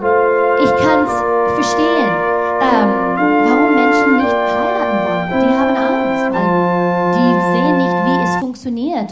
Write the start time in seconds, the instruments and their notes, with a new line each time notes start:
0.00 tuba A3, trombone F4, horn C5, trumpet F5
1.06 tuba A#3, horn A#4, trumpet D5
2.67 tuba C4
3.16 tuba D4, horn A4, trumpet F5
4.19 tuba A#3, horn D5, trumpet G5
5.29 tuba C4, trombone E4, horn C5
6.32 tuba F3, trombone F4, trumpet A5